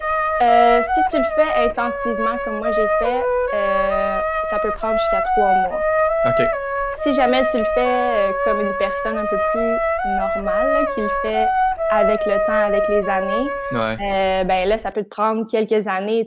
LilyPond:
\new Staff \with { instrumentName = "flute" } { \time 4/4 \tempo 4 = 138 dis''4 e''4 fis''8 e''8 dis''4 | cis''2 dis''4 b'4 | cis''4 dis''2 e''4 | fis''4 dis''4 e''4 cis''4 |
dis''2 cis''2~ | cis''4 dis''4 e''4 fis''8 e''8 | dis''4 cis''4 fis''4 e''4 | dis''2 cis''2 | }